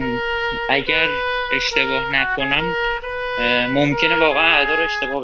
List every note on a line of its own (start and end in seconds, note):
0.00 0.84 A#4
0.86 1.71 B4
1.71 2.14 A#4
2.16 2.38 F#4
2.39 2.57 G#4
2.57 3.01 A#4
3.02 3.88 B4
3.90 4.30 A#4
4.30 5.16 G#4